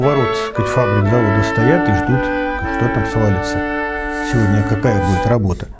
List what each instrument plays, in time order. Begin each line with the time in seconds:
0.00 bassoon A3, clarinet A4, oboe C#5, flute E5
0.52 bassoon B3, clarinet F#4, oboe B4, flute D5
1.01 bassoon C#4, clarinet E4, oboe A4, flute E5
1.56 bassoon D4, clarinet D4, flute F#5
2.07 bassoon B3, oboe B4, flute G5
2.58 bassoon C#4, clarinet E4, oboe A4
3.09 bassoon D4, clarinet D4, flute F#5
4.28 bassoon C#4
4.82 bassoon B3, oboe B4, flute G5